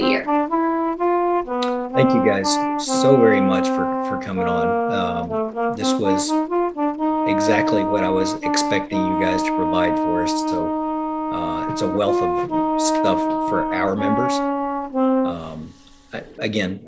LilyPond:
\new Staff \with { instrumentName = "saxophone" } { \time 4/4 \tempo 4 = 125 c'8 d'8 e'4 f'4 b4 | c'4 d'4 c'2~ | c'4 ais2 a8 ais8 | c'8 d'8 dis'8 f'8 d'8 dis'4.~ |
dis'4. d'4 dis'4.~ | dis'1~ | dis'4 f'4 dis'2~ | dis'4 cis'2 c'4 | }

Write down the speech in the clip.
a year. Thank you guys so very much for for coming on. Um, this was exactly what I was expecting you guys to provide for us. So uh, it's a wealth of stuff for our members. Um, I, again,